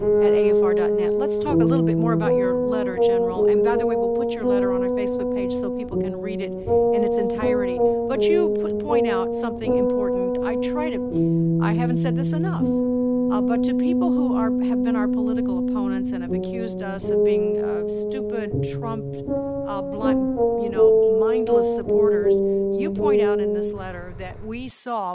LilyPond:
\new Staff \with { instrumentName = "tuba" } { \time 4/4 \tempo 4 = 81 gis2 e4 b4 | ais8 gis8 ais4 b2 | fis4 ais4 b8 ais8 gis4 | ais4 b2 e4~ |
e4 b2.~ | b2 fis4 gis4~ | gis4 cis4 cis'4 c'8 ais8 | a4 ais8 gis8 g4 gis4 | }